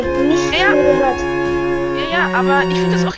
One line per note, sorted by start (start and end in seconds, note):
0.00 0.54 C#3
0.00 0.53 F4
0.00 0.26 C5
0.00 2.10 G#5
0.30 0.55 C#5
0.53 1.06 D#3
0.53 1.04 F#4
0.53 1.03 C5
1.03 2.09 C#3
1.03 2.07 F4
1.03 3.10 C#5
2.09 2.59 F#3
2.09 3.11 F#4
2.09 3.11 A#5
2.59 3.11 F3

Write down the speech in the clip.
ich nicht Ja. mehr gehört. Ja, ja, aber ich finde es auch